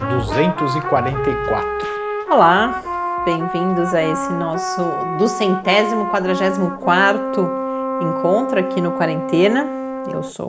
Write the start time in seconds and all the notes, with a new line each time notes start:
0.00 C#4
0.30 D#4
0.56 F4
0.83 F#4
1.14 G#4
2.26 F#4
2.84 F4
3.39 F#4
3.96 C#4
4.53 F#4
5.64 F4
6.24 C#4
6.79 C4